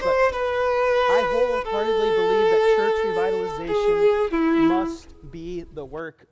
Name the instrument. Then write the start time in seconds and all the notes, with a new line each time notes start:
violin
0.00 C5
0.32 B4
1.64 A4
3.67 G#4
4.31 E4